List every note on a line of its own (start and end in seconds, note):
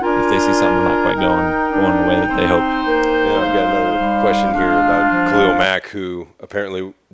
0.00 1.14 D4
0.00 1.13 F4
0.00 2.28 A#4
0.00 1.16 G#5
1.14 1.70 D#4
1.14 4.51 D#4
1.14 3.40 G5
1.70 2.27 D4
2.28 2.85 C4
2.28 4.54 C5
2.85 3.42 A#3
3.40 3.98 G#3
3.40 5.65 F5
3.99 4.55 G3
4.51 5.10 G#3
4.51 5.64 D4
4.51 5.65 F4
5.10 5.65 F3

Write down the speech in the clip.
if they see something not quite going going the way that they hoped. And I've got another question here about Khalil Mack, who apparently